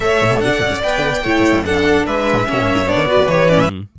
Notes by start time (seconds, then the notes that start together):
0.00 A3 A4 C#5 E5
0.39 D4 D5 F#5
0.62 C#4
0.82 B3 B4 G5
1.22 A3 E4 C#5
1.64 D4 A4 F#5
2.06 G#3 B4 E5
2.44 A#3 C#4 C#5
2.86 B3 D4 D5
3.07 F#4 B4
3.27 E3 G4 C#5
3.49 C#4 D5
3.59 E5